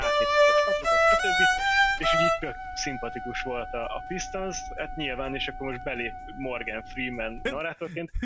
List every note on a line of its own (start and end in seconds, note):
0.02 0.82 D5
0.84 1.19 E5
1.19 1.59 F#5
1.59 1.99 G5
2.02 2.41 E5
2.41 7.61 F#5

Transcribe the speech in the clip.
átnéztük a statokat, stb. És hogy így tök szimpatikus volt a, a Pistons, hát nyilván, és akkor most belép Morgan Freeman narrátorként,